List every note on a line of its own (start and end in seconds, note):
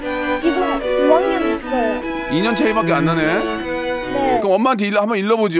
0.00 0.41 B3
0.00 0.40 D4
0.00 0.40 B4
0.00 0.42 G5
0.41 0.81 A#3
0.41 0.81 C#4
0.41 0.80 C#5
0.41 0.60 F#5
0.60 0.79 E5
0.79 1.19 B3
0.79 1.23 F#4
0.79 1.40 B4
0.79 1.19 D5
1.19 1.59 C#4
1.19 1.60 E4
1.19 1.60 E5
1.40 1.60 A4
1.60 2.00 B3
1.60 2.01 D#4
1.60 3.22 B4
1.60 2.02 A5
2.01 4.01 E4
2.01 2.81 E4
2.01 3.21 G#5
2.81 3.19 E3
3.19 3.59 A3
3.19 3.61 C#5
3.19 4.41 F#5
3.61 4.01 B3
3.61 4.21 B4
4.02 4.41 B2
4.02 4.41 D#4
4.21 4.41 A4